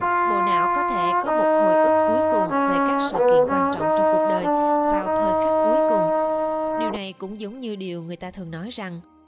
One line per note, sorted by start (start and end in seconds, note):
0.01 1.25 F4
1.25 2.49 D#4
2.49 3.12 C#4
3.17 3.47 B3
3.47 3.78 C#4
3.79 4.42 D#4
4.42 5.04 D4
5.04 6.93 D#4